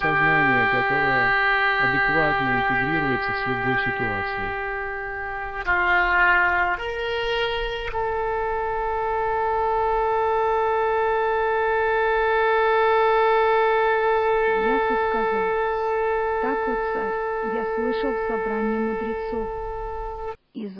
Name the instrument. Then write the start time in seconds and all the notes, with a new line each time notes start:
oboe
0.00 G4
5.65 F4
6.77 A#4
7.92 A4